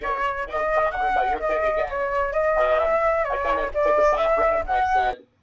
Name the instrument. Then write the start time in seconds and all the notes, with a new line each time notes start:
flute
0.02 C#5
0.49 D#5
0.91 F#5
1.39 D#5
1.89 C#5
2.32 D#5
2.78 E5
3.24 C#5
3.74 D5
4.17 E5
4.66 F#5